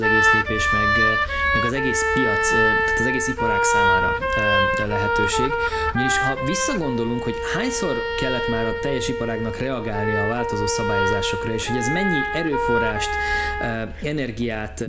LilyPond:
\new Staff \with { instrumentName = "oboe" } { \time 4/4 \tempo 4 = 139 a'4 d''2 cis''4 | a'2.~ a'8. ais'16~ | ais'4.~ ais'16 c''4. ais'8.~ | ais'16 a'8 ais'8 a'8 g'4 c''4 ais'16~ |
ais'1~ | ais'2. a'4 | ais'2. gis'4~ | gis'4 ais'4 gis'2 | }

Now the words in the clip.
egész lépés, meg, meg az egész piac, tehát az egész iparág számára lehetőség. Ugyanis ha visszagondolunk, hogy hányszor kellett már a teljes iparágnak reagálni a változó szabályozásokra, és hogy ez mennyi erőforrást, energiát